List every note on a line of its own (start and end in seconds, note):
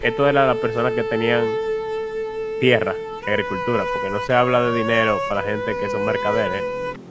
0.00 3.21 A4
3.21 4.29 B4
4.30 5.34 C#5
5.34 6.94 B4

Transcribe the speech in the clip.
esto era la persona que tenían tierra y agricultura, porque no se habla de dinero para gente que son mercaderes